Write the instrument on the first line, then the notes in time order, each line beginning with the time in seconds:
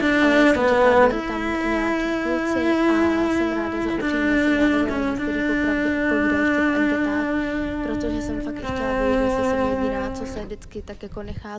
cello
0.00 D4
0.55 B3
1.10 E4
4.00 D4
4.89 C#4
5.18 D4
8.62 C4